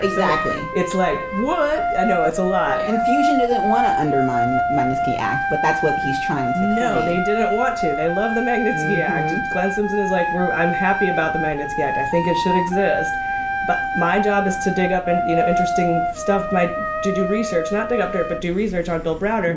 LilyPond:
\new Staff \with { instrumentName = "flute" } { \time 4/4 \tempo 4 = 104 dis''4 c''2 f''4 | dis''4 f''4 g''4 f''4~ | f''4 g''2 f''4~ | f''2 g''2~ |
g''4 gis''4 g''2 | gis''4 ais''4 g''2~ | g''2 f''2 | dis''1 | }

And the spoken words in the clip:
So Exactly. it's like, what? I know, it's a lot. And Fusion doesn't want to undermine the Magnitsky Act, but that's what he's trying to. Do. No, claim. they didn't want to. They love the Magnitsky Mm-hmm. Act. Glenn Simpson is like, We're, I'm happy about the Magnitsky Act. I think it should exist. But my job is to dig up and you know interesting stuff. My to do research, not dig up dirt, but do research on Bill Browder.